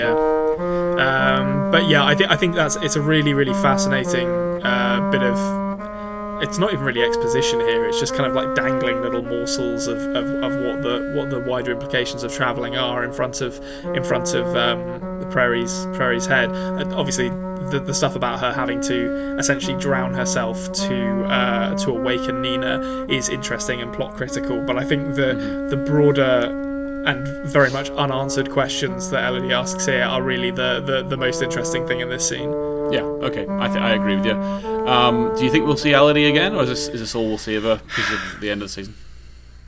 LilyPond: \new Staff \with { instrumentName = "bassoon" } { \time 4/4 \tempo 4 = 52 dis8 f8 g4 gis4 g8 f8 | g4 gis4 ais4 c'4 | cis'2 cis2 | f4 fis2. |
cis'4 fis4 g4 c'4 | gis4 cis'2. | cis4 fis2 e4 | d4 g4 a4 d4 | }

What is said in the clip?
Yeah. Um, but yeah, I think I think that's it's a really really fascinating uh, bit of. It's not even really exposition here. It's just kind of like dangling little morsels of, of, of what the what the wider implications of traveling are in front of in front of um, the prairie's prairie's head. Uh, obviously, the the stuff about her having to essentially drown herself to uh, to awaken Nina is interesting and plot critical. But I think the the broader and very much unanswered questions that Elodie asks here are really the, the, the most interesting thing in this scene. Yeah. Okay. I th- I agree with you. Um, do you think we'll see Elodie again, or is this is this all we'll see of her because of the end of the season?